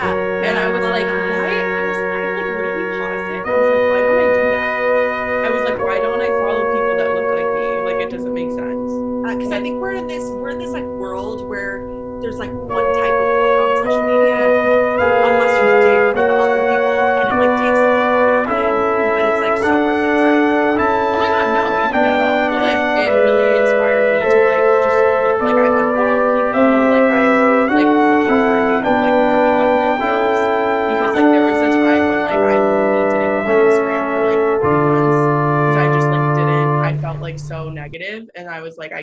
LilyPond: <<
  \new Staff \with { instrumentName = "trumpet" } { \time 4/4 \tempo 4 = 52 cis''2. dis''4~ | dis''4 cis''2 dis''4~ | dis''2. cis''4 | dis''4 f''4 fis''4 d''4 |
e''4 fis''4 a''4 g''8 fis''8 | e''2 d''4 e''4 | fis''4 g''2 fis''4 | e''2 d''2 | }
  \new Staff \with { instrumentName = "horn" } { \time 4/4 ais'2. b'4~ | b'4 cis''2 b'4~ | b'2. cis''4 | b'2 cis''4 b'4 |
a'2. d''4~ | d''4 c''4 b'4 c''8 b'8 | a'4 b'4 a'2 | b'4 a'2. | }
  \new Staff \with { instrumentName = "trombone" } { \time 4/4 fis'1~ | fis'1~ | fis'1~ | fis'4 gis'4 fis'2 |
e'4 d'4 e'4 d'4 | b'4 a'4. g'4. | fis'8 e'8 d'4 e'4 d'4~ | d'4 cis'4 f'2 | }
  \new Staff \with { instrumentName = "tuba" } { \time 4/4 fis2. b4~ | b4 ais2 b4~ | b2. ais4 | b4 ais8 gis8 ais4 b4 |
cis'4 d'4 cis'4 b4 | gis4 a4 b4 c'4 | d'8 c'8 b4 cis'4 d'4 | g4 a4 d2 | }
>>